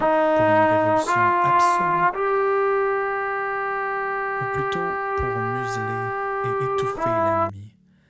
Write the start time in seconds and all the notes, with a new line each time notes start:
0.00 D#4
1.06 F4
2.14 G4
6.96 E4